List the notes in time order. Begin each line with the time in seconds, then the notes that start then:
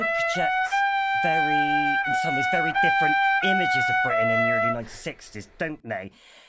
0.00 E5
0.34 F#5
0.70 G5
2.04 F#5
2.74 G5
3.41 F#5
4.09 E5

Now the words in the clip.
of project very, in some ways, very different images of Britain in the early 1960s, don't they?